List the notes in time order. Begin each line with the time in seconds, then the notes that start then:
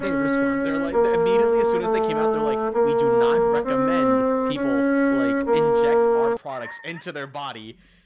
0.00 C#4
0.92 A#3
1.81 A3
2.73 A#3
3.64 C4
4.54 C#4
5.45 A#3